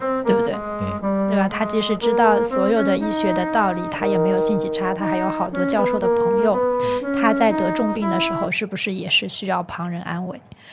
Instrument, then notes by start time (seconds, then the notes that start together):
bassoon
0.00 C4
0.24 A#3
0.51 G#3
1.01 G3
1.48 G#3
2.00 A#3
2.49 C4
2.73 C#4
2.99 D#4
3.99 D#3
4.99 D#4
5.52 C#4
5.75 B3
6.00 A#3
6.51 B3
7.00 C#4
7.48 D#4
8.01 E4